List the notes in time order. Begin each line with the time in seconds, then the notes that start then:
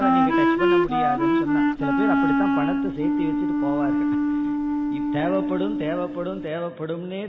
0.00 C4
0.28 E4
0.57 F4
0.88 B3
1.17 E4
1.44 D4
1.78 C#4
2.95 D4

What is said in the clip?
அதை நீங்க டச் பண்ண முடியாதுன்னு சொன்னா சில பேர் அப்படித்தான் பணத்தை சேர்த்து வச்சுட்டு போவார்கள். தேவைப்படும் தேவைப்படும் தேவைப்படும்னே